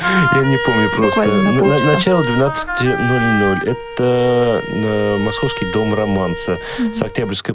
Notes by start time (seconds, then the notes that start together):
0.02 F4
0.42 A#4
1.01 C5
1.21 C#5
1.63 C5
2.04 A#4
2.44 D#4
2.66 F4
2.84 G4
3.66 A#4